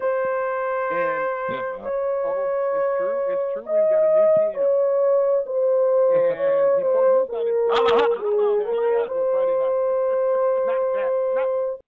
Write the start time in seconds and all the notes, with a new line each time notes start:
0.00 C5
1.82 C#5
3.66 D#5
4.53 C#5
5.45 C5
6.36 C#5
6.81 C5
7.28 A#4
8.19 G#4
8.64 A#4
9.08 C5